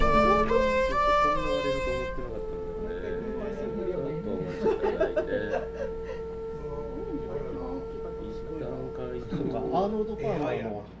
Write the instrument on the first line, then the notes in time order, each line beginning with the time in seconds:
viola
0.00 D5
0.49 C5
0.91 D5
1.36 C5
2.27 A4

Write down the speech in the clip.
そうかこんな割れると思ってなかったんだよね。ちょっとお待ちいただいて。かアーノルド・パーマーの